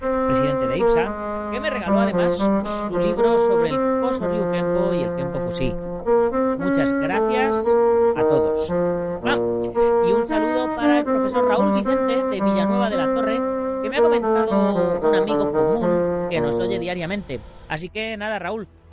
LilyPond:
\new Staff \with { instrumentName = "bassoon" } { \time 4/4 \tempo 4 = 114 c'4. ais8 gis4. g8 | f8 g8 gis8 f8 ais4 c'4 | f2.~ f8 ais8 | c'8 cis'4 a4 ais4 dis8~ |
dis8 f4 ais,4 ais4 dis'8~ | dis'8 d'8 c'8 b8 g8 c'4 g8~ | g8 c'2 ais8 a8 g8 | f8 dis8 d8 dis8 f4 ais,4 | }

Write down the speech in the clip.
presidente de IPSA, que me regaló además su libro sobre el Koso Ryu Kempo y el Kempo Fusi. Muchas gracias a todos. Ah, y un saludo para el profesor Raúl Vicente de Villanueva de la Torre, que me ha comentado un amigo común que nos oye diariamente. Así que nada, Raúl,